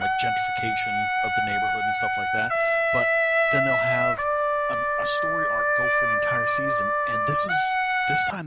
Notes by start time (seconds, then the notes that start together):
0.00 F#5
2.49 E5
4.17 D5
7.48 F#5